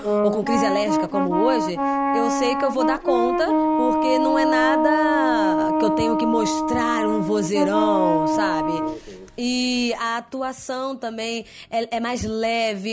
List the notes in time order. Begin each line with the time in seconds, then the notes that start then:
0.00 G#3
0.42 C#4
0.85 D#4
1.09 C#4
1.28 D#4
1.72 C#4
2.75 D#4
3.01 F4
3.42 D#4
7.50 D4
7.69 D#4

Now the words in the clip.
ou com crise alérgica como hoje, eu sei que eu vou dar conta, porque não é nada que eu tenho que mostrar um vozeirão, sabe? E a atuação também é, é mais leve.